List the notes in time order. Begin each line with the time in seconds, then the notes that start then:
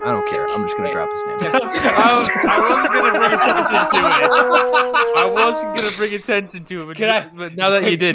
0.00 G#4
1.63 F#4
2.48 E4
2.70 F#4
2.91 G#4
3.33 F#4
3.55 E4
3.71 D#4
3.95 C#4
4.15 B3
4.96 A#3
5.42 D#4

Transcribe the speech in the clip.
I don't care. I'm just gonna drop his name. I, I wasn't gonna bring attention to it. I wasn't gonna bring attention to it, but, Can I- but now that you did,